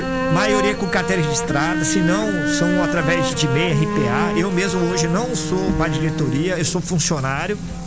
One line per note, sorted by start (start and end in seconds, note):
0.00 0.74 C4
0.74 1.47 A#3
1.47 2.22 D#4
2.23 2.97 D4
2.97 3.32 C4
3.32 3.69 A#3
3.70 4.43 G#3
4.43 5.16 A#3
5.16 6.64 D#3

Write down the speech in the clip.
maioria com carteira registrada, se não são através de MEI, RPA. Eu mesmo hoje não sou mais diretoria, eu sou funcionário.